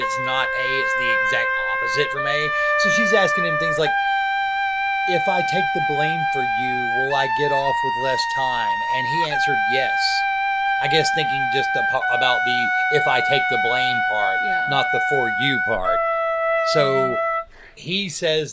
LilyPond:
\new Staff \with { instrumentName = "trumpet" } { \time 4/4 \tempo 4 = 110 c''1 | d''2. g''4~ | g''1~ | g''4 a''4 ais''2~ |
ais''4 g''2.~ | g''2 fis''2~ | fis''1~ | fis''4 e''2. | }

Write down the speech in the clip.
it's not A, it's the exact opposite from A. So she's asking him things like, if I take the blame for you, will I get off with less time? And he answered yes. I guess thinking just about the if I take the blame part, Yeah. not the for you part. So mm-hmm. he says